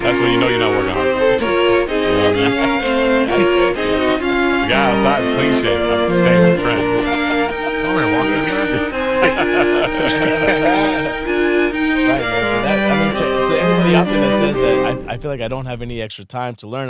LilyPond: <<
  \new Staff \with { instrumentName = "violin" } { \time 4/4 \tempo 4 = 128 ais'2 c''4 cis''4 | dis''4 f''2 cis''4 | dis''4 f''4 dis''2 | d''4 c''4 ais'4 f''4 |
g''2. gis''4~ | gis''4 g''2. | gis''4 g''4 f''4 g''8 f''8 | dis''2 d''4 c''4 | }
  \new Staff \with { instrumentName = "violin" } { \time 4/4 f'4 fis'4 g'8 a'8 ais'4 | gis'4. ais'8 c''4 ais'4 | gis'8 fis'8 f'4 ais'4 f'4~ | f'2. ais'4~ |
ais'2. c''4 | ais'1~ | ais'4. c''8 d''2~ | d''8 c''4 b'16 a'16 b'4 g'4 | }
  \new Staff \with { instrumentName = "viola" } { \time 4/4 cis'4 dis'2 f'4 | dis'4 cis'4 c'4 f'4 | dis'4 cis'2 c'4 | ais4. a8 d'2 |
dis'1 | f'4 dis'2. | f'4 dis'4 ais'4 b'4 | g'4 gis'8 f'8 d'8 dis'16 f'16 dis'4 | }
  \new Staff \with { instrumentName = "cello" } { \time 4/4 ais4 dis'8 cis'8 c'4 ais4 | c'4 cis'4 a4 ais4 | c'4 cis'4 g4 a4 | ais4 f4 ais,4 ais4 |
dis'2 d'4 c'4 | d'4 dis'2. | d'4 dis'4 ais8 gis8 g4 | c'4 f4 g4 c4 | }
>>